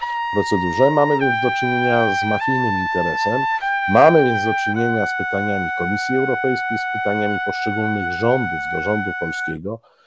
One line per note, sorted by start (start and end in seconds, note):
0.00 1.20 A#5
1.20 2.39 G5
2.39 3.59 A5
3.61 4.75 G5
4.75 9.55 F#5